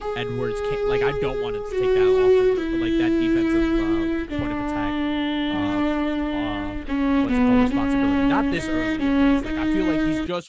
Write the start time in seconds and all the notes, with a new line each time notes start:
0.00 G#4
1.71 F#4
2.57 E4
4.28 D4
6.88 C#4
7.29 B3
7.70 C#4
8.57 D#4
8.99 C#4
9.44 D#4